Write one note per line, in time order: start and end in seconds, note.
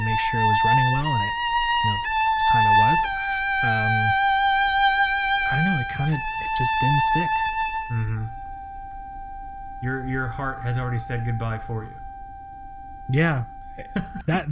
0.00 1.02 A5
1.03 2.04 A#5
2.04 3.04 A5
3.04 6.09 G5
6.11 8.14 A5
8.14 14.21 G5